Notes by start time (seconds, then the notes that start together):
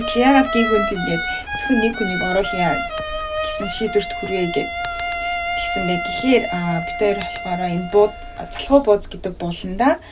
0.00 D#5
0.45 E5
0.95 F#5
1.46 G#5
1.93 F#5
2.42 F5
2.89 D#5
3.62 F5
3.73 F#5
3.86 F5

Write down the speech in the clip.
ягаад гийгүнд ингээд зөвхөн нэг хүнийг оруулъя гэсэн шийдвэрт хүрвээ гэдэг тэгсэн бэ? Гэхээр бид хоёр болохоор энэ бууд залхуу бууз гэдэг болонда